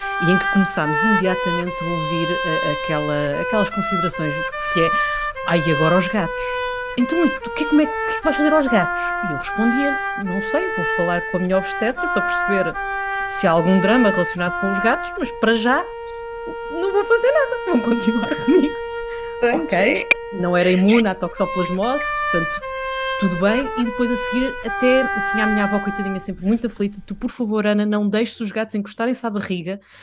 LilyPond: \new Staff \with { instrumentName = "oboe" } { \time 4/4 \tempo 4 = 73 g'4 a'8 b'8 c''2 | b'8 e''8 c''8 d''4 c''4 b'8~ | b'8 c''8 ais'8 a'8 g'8 f'4 g'8~ | g'8 a'4. g'8 f'4 g'8~ |
g'8 a'4 f'4 ais'4.~ | ais'1~ | ais'2 c''8 d''4 c''8~ | c''8 b'16 a'16 b'4 g'2 | }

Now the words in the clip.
e em que começámos imediatamente a ouvir uh, aquela, aquelas considerações que é ai, agora os gatos. Então, e tu, que, como é, que, que é que vais fazer aos gatos? E eu respondia, não sei, vou falar com a minha obstetra para perceber se há algum drama relacionado com os gatos, mas para já não vou fazer nada, vão continuar comigo. Ok, é. não era imune à toxoplasmose, portanto tudo bem, e depois a seguir até tinha a minha avó coitadinha sempre muito aflita, tu por favor Ana não deixes os gatos encostarem-se à barriga,